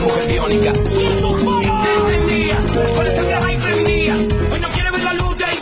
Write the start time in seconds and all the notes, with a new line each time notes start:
0.00 A#3
0.43 G#3
0.89 G3
1.79 G#3
2.73 A#3
3.64 G#3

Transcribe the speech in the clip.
mujer biónica. Te encendía, con esa guerra y prendía. Hoy no quiere ver la luz del